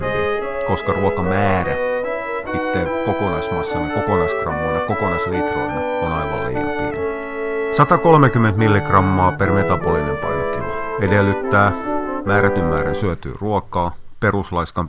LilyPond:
<<
  \new Staff \with { instrumentName = "trumpet" } { \time 4/4 \tempo 4 = 147 dis''4 e''2. | dis''4 e''4 fis''4 g''4~ | g''4 fis''4 e''4 d''4 | e''4 fis''4 g''2 |
fis''4 e''2.~ | e''4 fis''2 e''4 | d''2 c''4 b'4 | a'2 g'2 | }
  \new Staff \with { instrumentName = "horn" } { \time 4/4 c''4 cis''4 b'4 cis''4 | b'4. ais'8 b'2 | a'4. d''8 cis''4 b'4 | a'2 b'4 a'4~ |
a'1~ | a'2. gis'4 | a'4 b'4 a'4. g'8~ | g'8 fis'16 e'16 fis'4 d'2 | }
  \new Staff \with { instrumentName = "trombone" } { \time 4/4 gis'2. fis'4~ | fis'4 e'4 fis'4 e'4~ | e'4 d'8 a'4 g'8 fis'4 | e'4 d'2 e'4 |
d'4 cis'2.~ | cis'4 d'4 cis'4 b4 | a4 e'2 d'4 | e'4 d'8 c'8 b2 | }
  \new Staff \with { instrumentName = "tuba" } { \time 4/4 gis4 cis'4 gis4 ais4 | b4 cis'4 dis'4 e'4 | cis'4 d'4 a4 b4 | cis'4 d'4 b4 cis'4 |
d'4 a2.~ | a4 d2 e4 | fis4 gis4 a4 b4 | c'4 d'4 g2 | }
>>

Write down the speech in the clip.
hyvin. Koska ruokamäärä itse kokonaismassana, kokonaisgrammoina, kokonaislitroina on aivan liian pieni. 130 milligrammaa per metabolinen painokilo edellyttää määrätyn määrän syötyä ruokaa, peruslaiskan